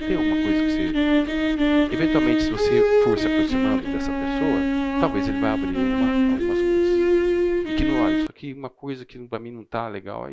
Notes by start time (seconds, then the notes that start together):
0.00 D#4
0.94 D4
1.26 D#4
1.57 D4
1.90 D#4
2.55 G#4
3.16 D#4
3.48 C4
3.84 C#4
5.74 C4
6.38 F4
7.65 D#4